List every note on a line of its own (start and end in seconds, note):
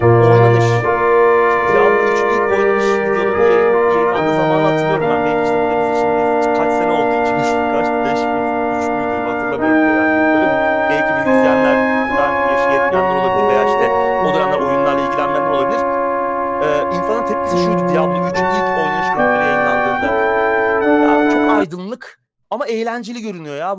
0.00 0.82 A#2
0.00 0.84 A#3
0.00 0.83 F4
0.00 4.15 D5
0.83 1.66 A#3
0.83 2.49 F4
0.83 11.24 A#4
1.67 2.49 G#3
2.49 3.32 G3
2.49 3.32 G4
3.33 4.16 A#3
3.33 3.73 G#4
3.73 4.15 F4
4.15 4.99 D#3
4.15 5.00 D#4
4.15 4.98 G5
4.99 9.58 A#3
4.99 9.57 D4
4.99 9.59 F5
9.57 12.07 D#4
9.57 10.41 D#4
9.57 11.25 G5
10.41 11.24 C#4
11.24 12.07 C4
11.24 12.07 C5
11.24 12.91 G#5
12.08 12.90 C#4
12.08 12.91 F4
12.08 19.15 C#5
12.90 13.32 F#3
12.90 14.58 F#4
12.90 14.60 A#5
13.34 13.76 G#3
13.78 14.19 A#3
14.19 14.58 F#3
14.58 17.49 C#4
14.58 18.33 F4
14.58 18.33 G#5
17.49 18.32 F3
18.33 19.16 F#3
18.33 20.01 F#4
18.33 19.16 A5
19.15 19.99 B3
19.15 19.99 D5
19.15 20.80 G5
20.00 20.82 C#4
20.00 20.84 E4
20.00 21.64 A4
20.80 21.64 D4
20.80 21.24 D4
20.80 21.64 F#5
21.24 21.64 E4